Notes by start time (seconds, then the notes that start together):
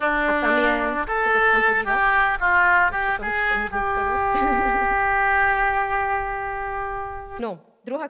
0.00 D4
1.07 A4
1.84 G4
2.40 F4
2.91 G4
3.21 G#4
3.70 G4